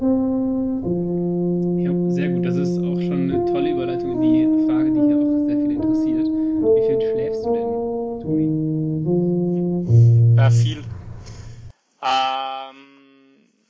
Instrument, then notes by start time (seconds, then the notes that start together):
tuba
0.00 C4
0.84 F3
3.31 F4
4.14 D#4
4.94 D4
5.78 D#4
6.61 A3
7.43 A#3
8.24 D#3
9.04 F3
9.87 A#2